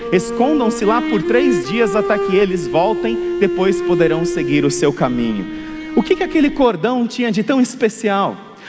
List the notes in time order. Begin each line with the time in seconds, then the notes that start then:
0.00 A#3
0.82 D#4
1.22 F4
1.64 G4
2.47 F4
4.99 D#4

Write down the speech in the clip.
Escondam-se lá por três dias até que eles voltem, depois poderão seguir o seu caminho. O que, que aquele cordão tinha de tão especial?